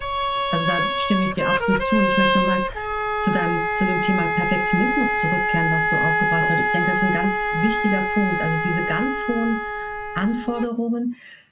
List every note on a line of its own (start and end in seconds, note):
0.00 1.34 C#5
1.37 1.60 C5
1.60 1.79 A#4
1.79 2.70 C5
2.74 10.67 G#4